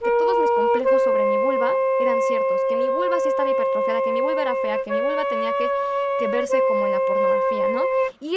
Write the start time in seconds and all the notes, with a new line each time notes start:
0.00 A#4
0.83 C5
4.87 C#5
6.49 C5